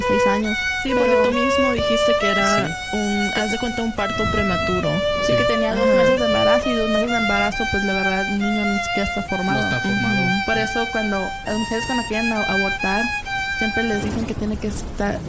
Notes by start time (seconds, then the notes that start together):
0.00 B4
0.43 F#5
0.88 B4
1.31 C#5
1.76 D5
2.20 E5
2.64 F#5
3.97 E5
4.82 D5
5.75 C5
6.17 D5
6.62 D#5
7.07 F5
7.51 G5
8.39 F5
9.27 G5
11.45 A#5
12.12 G#5
12.34 G5
12.78 G#5
13.25 G5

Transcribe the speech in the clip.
o 6 años. Sí, porque tú mismo dijiste que era un, haz de cuenta, un parto prematuro. Sí, que tenía dos meses de embarazo y dos meses de embarazo, pues la verdad, un niño ni siquiera está formado. No está formado. Por eso cuando las mujeres cuando quieren abortar, siempre les dicen que tiene que estar,